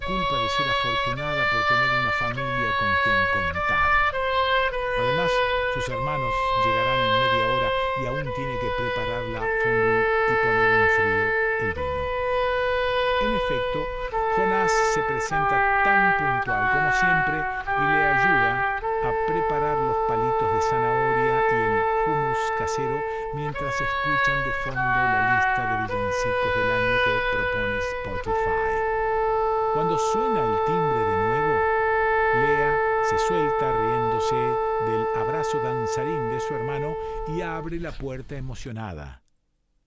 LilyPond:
\new Staff \with { instrumentName = "oboe" } { \time 4/4 \tempo 4 = 51 cis''4 d''4 cis''4 d''8 c''8 | b'4 c''2 b'4 | a'2 b'2 | a'4 g'4 fis'4 g'4 |
a'1 | cis''4 fis'4 b'2 | a'1~ | a'1 | }